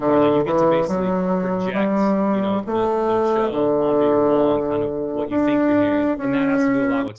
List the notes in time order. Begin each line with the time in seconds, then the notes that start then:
0.00 D3
0.45 E3
0.87 F#3
1.73 G3
2.66 A3
3.51 D3
5.29 D4
6.17 C#4